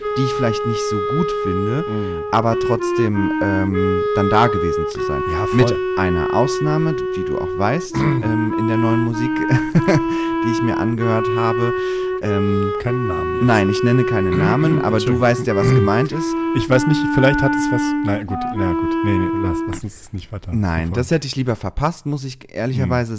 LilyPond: \new Staff \with { instrumentName = "clarinet" } { \time 4/4 \tempo 4 = 97 gis'1 | fis'8 f'8 dis'4 gis'2 | fis'1~ | fis'8. e'8 dis'8 e'4 dis'4 e'16~ |
e'4.~ e'16 fis'2 gis'16~ | gis'8. fis'2.~ fis'16~ | fis'4 g'4 e'4 d'4~ | d'4. b8 e'2 | }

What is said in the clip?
die ich vielleicht nicht so gut finde, Mhm. aber trotzdem ähm, dann da gewesen zu sein. Ja, voll. Mit einer Ausnahme, die du auch weißt, ähm, in der neuen Musik, die ich mir angehört habe. Ähm, Keinen Namen jetzt. nein, ich nenne keine Namen, aber du weißt ja, was gemeint ist. Ich weiß nicht, vielleicht hat es was. Nein, gut, na gut. Nee, nee, lass, lass uns das nicht weiter. Nein, das hätte ich lieber verpasst, muss ich ehrlicherweise Hm.